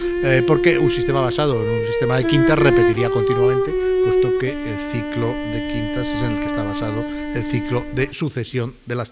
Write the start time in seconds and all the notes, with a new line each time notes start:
0.00 F4
1.50 A#4
2.22 E4
2.57 F4
2.96 G4
3.68 F#4
4.44 D4